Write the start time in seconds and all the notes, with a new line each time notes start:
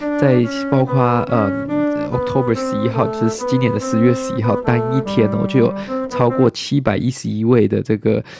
0.00 D4
0.42 C#4
0.86 B3
1.26 C#4
1.67 D4
2.11 B3
2.53 C4
2.92 A3
3.38 B3
3.79 C4
4.41 B3
4.63 A3
5.03 G3
5.86 C4
6.10 B3
6.28 C4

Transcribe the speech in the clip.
在包括 嗯 October 十一号，就是今年的十月十一号单一天哦，就有 超过七百一十一位的这个